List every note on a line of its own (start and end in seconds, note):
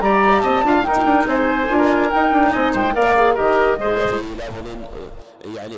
0.00 0.42 G3
0.00 0.64 G4
0.00 0.42 D5
0.00 0.40 A#5
0.40 0.63 C4
0.40 0.63 D#5
0.40 0.82 A5
0.63 0.84 D4
0.63 0.83 F4
0.63 0.87 F5
0.83 1.67 D#4
0.83 1.04 D#4
0.83 1.28 A#4
0.83 1.25 G5
1.04 1.25 D4
1.26 1.68 C4
1.26 1.77 C5
1.26 2.10 G#5
1.68 2.11 D4
1.68 2.10 F4
1.77 2.50 A#4
2.10 2.92 D#4
2.10 2.32 D#4
2.10 2.52 G5
2.32 2.53 D4
2.51 2.74 C4
2.51 2.72 D#5
2.51 2.73 G#5
2.72 2.94 G#3
2.72 2.93 C5
2.72 2.95 G5
2.92 3.36 A#3
2.92 3.13 A#4
2.92 3.34 D5
2.92 3.35 F5
3.16 3.35 G#4
3.34 3.78 D#3
3.34 3.77 G4
3.34 3.76 A#4
3.34 4.19 D#5
3.78 4.20 G#3
3.78 4.22 G#4
3.78 4.22 C5